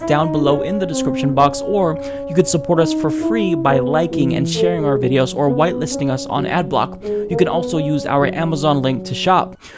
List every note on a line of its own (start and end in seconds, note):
0.00 0.21 E4
0.21 0.44 D#4
0.48 0.91 C#4
0.91 1.36 C4
1.38 2.74 C#4
2.74 3.20 D#4
3.20 3.66 E4
3.67 4.10 B3
4.10 4.54 E3
4.54 4.77 A3
4.77 5.00 G#3
5.00 5.45 F#3
5.45 5.90 B3
5.90 6.35 C#4
6.35 7.02 F#3
7.02 7.25 G#3
7.30 7.51 A#3
7.51 7.73 B3
7.73 8.19 C#4
8.20 9.55 F#3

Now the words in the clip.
down below in the description box, or you could support us for free by liking and sharing our videos or whitelisting us on Adblock. You can also use our Amazon link to shop.